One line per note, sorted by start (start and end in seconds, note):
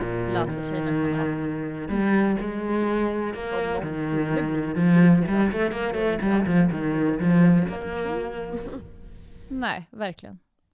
0.00 0.47 A#2
0.47 1.88 D#3
1.88 2.36 G3
2.40 3.33 G#3
3.33 3.81 A#3
3.82 4.75 D#3
4.75 5.23 F3
5.27 5.51 G3
5.52 5.71 A3
5.71 5.94 A#3
5.94 6.18 A3
6.21 6.45 G3
6.46 6.70 F3
6.71 7.19 D#3
7.19 7.67 F3
7.68 8.64 A#3